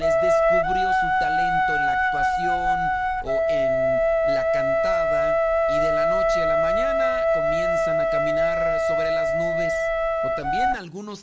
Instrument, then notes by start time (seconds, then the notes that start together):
flute
0.00 E5
0.62 F#5
3.25 E5
10.41 F#5